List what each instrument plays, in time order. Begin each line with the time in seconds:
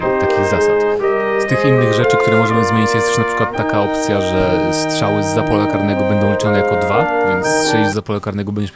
0.00 tuba C4, trombone D#4, horn G4, trumpet C5
0.26 tuba A#3
0.49 tuba G#3, horn G#4
0.99 tuba G3, trombone G4, horn A#4, trumpet D#5
1.48 tuba G#3, trombone G#4, horn C5
1.76 trombone G4
2.00 tuba A3, trombone F4, trumpet F5
2.49 tuba A#3, horn A#4, trumpet D5
3.52 trombone D#4, tuba D#4, trumpet G5
4.44 tuba D#3
5.43 tuba D#4
5.67 tuba D4
5.91 tuba C4, horn C5
6.20 tuba A#3
6.40 tuba G#3, trumpet F5
6.93 tuba A#3, trombone D4, horn A#4
7.40 tuba D#3, trombone D#4, trumpet G5
7.66 trombone D4